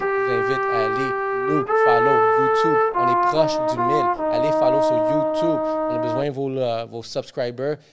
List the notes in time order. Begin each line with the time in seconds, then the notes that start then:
0.00 G4
1.67 A4
2.94 F4
3.35 D#4
3.76 F4
4.17 D#4